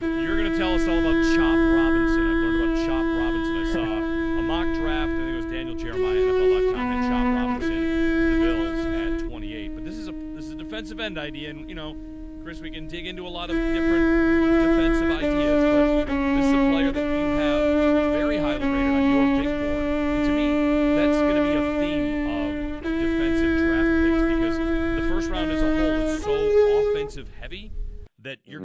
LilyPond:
\new Staff \with { instrumentName = "viola" } { \time 4/4 \tempo 4 = 71 e'1~ | e'2. fis'4 | b4 e'2 dis'4~ | dis'1 |
e'2 d'4 cis'4 | d'2 cis'4 d'4~ | d'2. e'4~ | e'2 dis'4 gis'4 | }